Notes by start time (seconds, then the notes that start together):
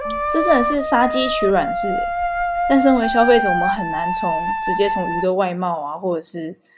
0.00 D5
0.76 D#5
1.54 F5
3.01 G5
3.76 A5